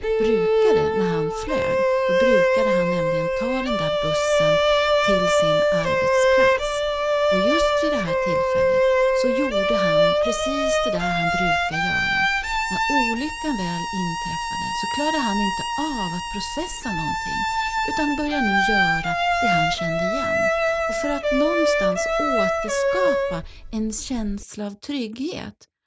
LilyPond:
\new Staff \with { instrumentName = "violin" } { \time 4/4 \tempo 4 = 82 a'2 c''2~ | c''4 d''2. | c''4 d''2 c''4~ | c''4 d''4 dis''4 f''4 |
g''4 a''4 ais''2~ | ais''2. a''4~ | a''4 g''4 f''4 e''4~ | e''4 d''4 e''4 cis''4 | }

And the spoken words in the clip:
brukade, när han flög, då brukade han nämligen ta den där bussen till sin arbetsplats. Och just vid det här tillfället så gjorde han precis det där han brukar göra. När olyckan väl inträffade så klarade han inte av att processa någonting utan började nu göra det han kände igen. Och för att någonstans återskapa en känsla av trygghet